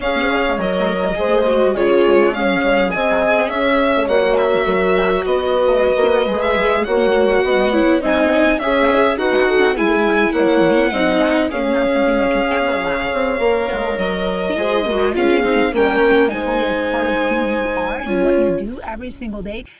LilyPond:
<<
  \new Staff \with { instrumentName = "violin" } { \time 4/4 \tempo 4 = 103 f''4 dis''2 cis''4 | f''4 gis''4 e''4 fis''8 e''8~ | e''4 dis''2 e''8. fis''16~ | fis''4.~ fis''16 gis''4 e''4 fis''16~ |
fis''8. gis''4 fis''2 f''16~ | f''1 | dis''2 f''4 g''4 | gis''1 | }
  \new Staff \with { instrumentName = "horn" } { \time 4/4 cis''2 c''4 gis'4 | cis''4 dis''4 cis''2 | ais'4 b'2~ b'8. cis''16~ | cis''8. dis''8 cis''8 dis''4 cis''4 b'16~ |
b'16 a'8 gis'4 cis''4 dis''4 cis''16~ | cis''1~ | cis''4 c''8 ais'8 gis'4 ais'4 | c''2. cis''4 | }
  \new Staff \with { instrumentName = "viola" } { \time 4/4 gis'4 ais'4 gis'8 fis'8 f'4 | gis'2. fis'4~ | fis'2~ fis'8. gis'4 fis'16~ | fis'4~ fis'16 e'8 dis'4 gis'4 fis'16~ |
fis'8. e'2 dis'4 gis'16~ | gis'2. ais'4~ | ais'4 gis'8 fis'8 f'8 dis'8 cis'4 | dis'2. f'4 | }
  \new Staff \with { instrumentName = "bassoon" } { \time 4/4 cis'4 fis4 gis4 cis4 | cis'4 c'4 cis'4 ais4 | fis4 b4~ b16 ais8 gis4 ais16~ | ais8. b4 c'4 cis'4 dis'16~ |
dis'8. e'4 ais4 c'4 cis'16~ | cis'2~ cis'8 c'8 ais8 gis8 | fis4 gis4 cis'8 c'8 ais4 | gis2. cis'4 | }
>>